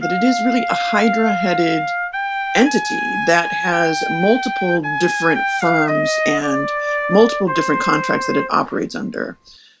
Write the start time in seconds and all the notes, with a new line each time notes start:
0.00 F5
2.12 G5
2.65 G#5
3.72 G5
4.82 G#5
5.35 G5
5.61 F5
5.87 D#5
6.42 D5
7.47 C5